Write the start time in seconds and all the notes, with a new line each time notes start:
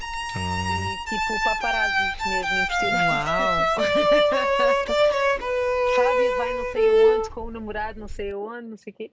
0.00 A#5
1.06 A5
1.60 G5
2.19 A5
2.42 G5
2.69 F5
3.26 E5
3.78 D5
4.32 C#5
4.86 D5
5.11 C#5
5.40 B4
6.74 A4